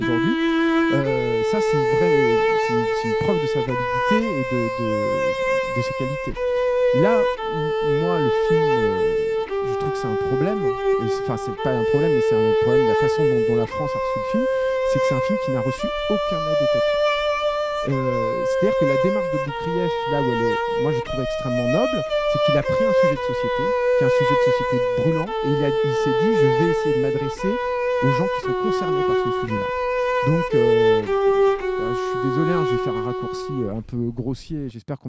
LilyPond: \new Staff \with { instrumentName = "violin" } { \time 4/4 \tempo 4 = 57 e'4 a'2~ a'8 b'8 | c''2 b'4 a'4~ | a'4 g'2 a'4~ | a'4 c''2 d''4~ |
d''4 c''4. ais'4. | dis''4 d''8 c''8 b'2 | a'2 b'4 fis'4 | b'4 a'8 g'8 fis'2 | }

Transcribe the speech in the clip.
aujourd'hui. Euh, ça, c'est une vraie, c'est une, preuve de sa validité et de, de, de ses qualités. Là où moi le film, euh, je trouve que c'est un problème. Enfin, c'est pas un problème, mais c'est un problème de la façon dont, dont la France a reçu le film. C'est que c'est un film qui n'a reçu aucun aide étatique. Euh, C'est-à-dire que la démarche de Boukrieff, là où elle est, moi je trouve extrêmement noble, c'est qu'il a pris un sujet de société, qui est un sujet de société brûlant, et il, a- il s'est dit, je vais essayer de m'adresser aux gens qui sont concernés par ce sujet-là. Donc, euh, je suis désolé, hein, je vais faire un raccourci euh, un peu grossier, j'espère qu'on